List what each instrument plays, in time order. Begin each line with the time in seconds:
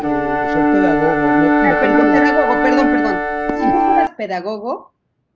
0.00 bassoon D4, clarinet D4, oboe A4, flute F#5
3.55 clarinet E4, flute G5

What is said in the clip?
eh soy pedagogo. No, ah, perdón, pedagogo, perdón, perdón. Si no fueras pedagogo,